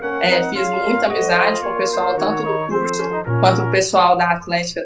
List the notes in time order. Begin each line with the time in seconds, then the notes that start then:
0.00 A#3 C#4 A#4 F#5
0.26 C4 D#4
0.54 C#4 F4 G#4 F5
0.80 A#4
1.05 A3 F#4 C5 D#5
1.36 F4
1.61 A#3 A#4 C#5
1.92 C5
2.14 D#3 F#4 C#5
2.44 D#4
2.68 F3 C4 A4 C5
2.97 C#4
3.11 D#4
3.25 A#2 C#4 F4 A#4